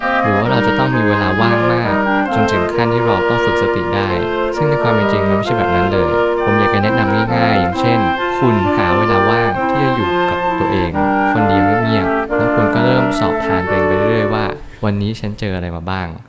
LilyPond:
<<
  \new Staff \with { instrumentName = "flute" } { \time 4/4 \tempo 4 = 132 dis''4 ais'4 c''4 d''4 | dis''8 g''8 f''8 dis''8 d''2~ | d''4 c''4 d''4 dis''4 | f''4 d''4 g''2 |
f''4 g''4 a''2 | g''2 a''2 | g''4 f''4 e''4 d''4 | e''2 d''2 | }
  \new Staff \with { instrumentName = "oboe" } { \time 4/4 g'8 gis'8 ais'4 gis'2 | ais'4 c''4 ais'2~ | ais'4 c''4 ais'2 | c''4 ais'4 d''4 c''8 ais'8 |
a'4 c''2 d''4~ | d''4 c''2. | ais'4 a'4. g'8 f'4 | ais'4 a'2. | }
  \new Staff \with { instrumentName = "clarinet" } { \time 4/4 ais4 dis'2 f'4 | dis'8 d'8 c'8 f'2~ f'8~ | f'2. g'4 | f'2. e'4 |
c'4 e'4 f'2~ | f'4 e'4 f'4 e'4 | d'2 cis'4 d'4~ | d'4. cis'8 fis'2 | }
  \new Staff \with { instrumentName = "bassoon" } { \time 4/4 c'4 g4 gis4 g8 f8 | g4 a4 ais2~ | ais4 a4 ais8 a8 g4 | a4 ais2 c'4 |
f4 c'4 f'8 e'8 d'8 c'8 | ais4 c'4 f2 | g4 d4 a4 ais8 a8 | g4 a4 d2 | }
>>